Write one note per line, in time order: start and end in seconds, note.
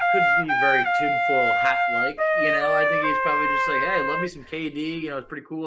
0.00 0.43 F5
0.48 0.85 G5
0.85 2.13 F5
2.17 2.60 D#5
2.60 3.03 D5
3.03 4.31 C5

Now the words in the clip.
It could be very tinfoil hat like. You know, I think he's probably just like, hey, love me some KD. You know, it's pretty cool.